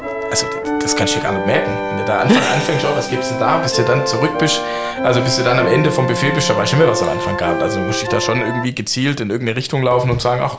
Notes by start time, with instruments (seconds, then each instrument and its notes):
0.00 tuba C#4, trombone E4, horn A4, trumpet E5
0.62 trombone D4, tuba D4, trumpet F#5
1.24 tuba G3, horn B4, trumpet G5
3.08 tuba C4, trombone E4, horn C5
3.70 tuba A3, trombone F4, trumpet A5
4.31 tuba A#3, horn D5, trumpet G5
4.94 tuba C4, trombone E4, horn C5
5.57 tuba F3, trombone F4, trumpet A5
6.80 tuba F4
7.41 tuba E4, trombone G4, trumpet G5
8.03 trombone F4, tuba F4, trumpet A5
8.35 trombone E4